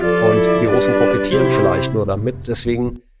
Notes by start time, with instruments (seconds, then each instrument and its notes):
0.00 tuba F3, cello F4, violin A4, flute D5
0.34 cello E4
0.67 tuba G3, cello D4, violin B4
1.29 tuba C3, cello E4, violin G4, flute C5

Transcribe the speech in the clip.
und die Russen kokettieren vielleicht nur damit. Deswegen